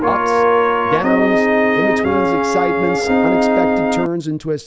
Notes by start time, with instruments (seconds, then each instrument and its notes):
0.00 tuba A#3, trombone F4, horn A#4, trumpet C#5
1.01 tuba C4, trombone D#4, horn G#4, trumpet D#5
2.03 trombone C#4, tuba C#4, trumpet F5
3.06 tuba C4, trombone D#4